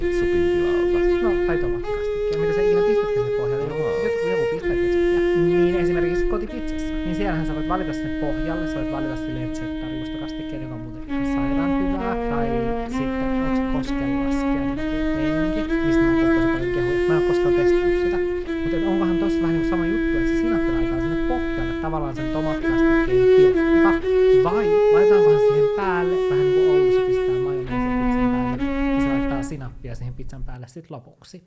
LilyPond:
\new Staff \with { instrumentName = "viola" } { \time 4/4 \tempo 4 = 65 f'2 gis'2 | ais'4 f'2 dis'4~ | dis'1 | cis'4 ais4 c'4 cis'4 |
dis'4 e'4 f'2 | e'1 | dis'8 e'8 fis'8 e'8 fis'8 gis'4. | fis'2 b4 cis'4 | }